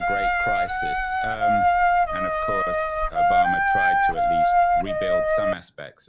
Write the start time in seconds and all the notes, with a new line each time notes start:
0.00 F5
0.66 F#5
1.39 F5
2.06 D#5
3.14 F5
3.43 G5
4.14 F5
4.85 D#5